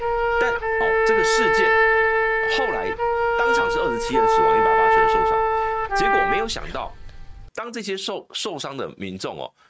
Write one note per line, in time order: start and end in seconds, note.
0.00 0.59 A#4
0.60 2.96 A4
2.97 4.12 A#4
4.12 5.89 A4
5.89 6.48 G4